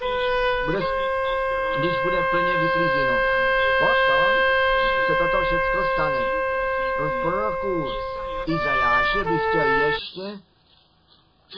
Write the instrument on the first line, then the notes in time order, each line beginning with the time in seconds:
oboe
0.00 B4
0.79 C5
8.48 D5
9.24 A4